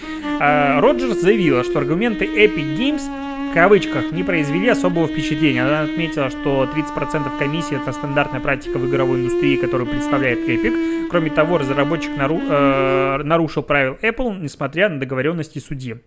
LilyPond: \new Staff \with { instrumentName = "viola" } { \time 4/4 \tempo 4 = 146 dis'8 d'8 c'4 f'2~ | f'4 dis'2 cis'4~ | cis'4 dis'4 cis'2 | dis'2. d'4~ |
d'1~ | d'4 f'2. | d'4 e'2 d'4~ | d'2 cis'4 fis'4 | }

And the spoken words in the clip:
А, Роджерс заявила, что аргументы Epic Games кавычках не произвели особого впечатления. Она отметила, что 30% комиссии– это стандартная практика в игровой индустрии, которую представляет Epic. Кроме того, разработчик нару, э, нарушил правил Apple, несмотря на договоренности судьи.